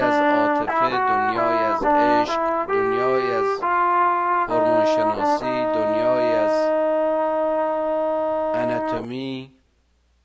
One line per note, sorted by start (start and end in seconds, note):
0.00 0.67 D4
0.68 0.90 E4
0.91 1.36 F#4
1.36 1.81 E4
1.83 2.27 D4
2.27 2.68 E4
2.68 3.58 G4
3.61 4.49 F4
4.49 5.17 D#4
5.17 5.40 D4
5.41 9.02 D#4